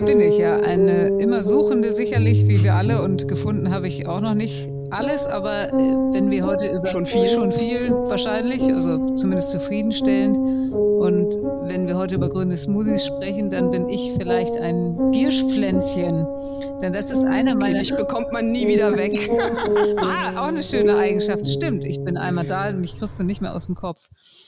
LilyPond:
\new Staff \with { instrumentName = "tuba" } { \time 4/4 \tempo 4 = 84 gis4 g4 gis4 gis,4 | cis2. cis'4 | c'4 cis'4 ais4 b4 | c'4 cis'4 c'4 gis4 |
cis'4 cis4 cis'4 b4 | ais4 c'4 cis'2 | c'4 cis'4 gis4 ais8 gis8 | fis4 gis4 cis2 | }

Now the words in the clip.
bin ich? Ja, eine immer Suchende sicherlich, wie wir alle. Und gefunden habe ich auch noch nicht alles, aber äh, wenn wir heute über schon viel, schon viel wahrscheinlich, also zumindest zufriedenstellend. Und wenn wir heute über grüne Smoothies sprechen, dann bin ich vielleicht ein Gierschpflänzchen. Denn das ist einer okay, meiner. Dich bekommt man nie wieder weg. ah, auch eine schöne Eigenschaft. Stimmt, ich bin einmal da, mich kriegst du nicht mehr aus dem Kopf.